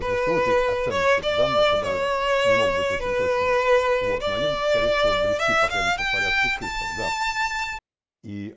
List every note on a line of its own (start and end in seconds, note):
0.01 0.90 B4
0.90 1.20 C#5
1.22 1.82 D5
1.82 2.99 C#5
2.99 4.19 B4
4.20 5.39 D5
5.39 5.69 E5
5.69 5.97 F5
5.97 6.57 G5
6.61 7.79 A5